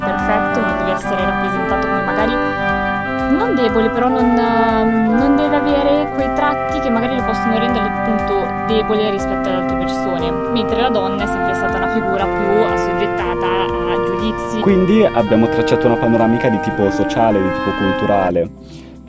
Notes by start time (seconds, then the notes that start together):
0.00 G3 B3 D4 G4
0.50 F#3 A3
1.01 G3 B3 G4 D5
1.51 A3 C4
2.03 B3 D4
2.54 G3 B3
3.04 C4 E5
3.56 B3
4.06 A3 A4 F5
5.04 B3 D4
5.10 G4
6.10 C4 E5
7.10 G3 B3 D5
9.15 C4 E5
10.17 A#3 D#5
11.17 A3 F4 F5
12.18 F3 F4 A4
13.21 A#3 A#4 D5
14.21 A#2
15.25 D#3 D#4 G5
16.27 D#4
16.79 D4
17.27 C4 C5 G#5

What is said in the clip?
perfetto, non deve essere rappresentato come magari non debole, però non, ehm, non deve avere quei tratti che magari lo possono rendere appunto debole rispetto ad altre persone, mentre la donna è sempre stata una figura più assoggettata a giudizi. Quindi abbiamo tracciato una panoramica di tipo sociale, di tipo culturale.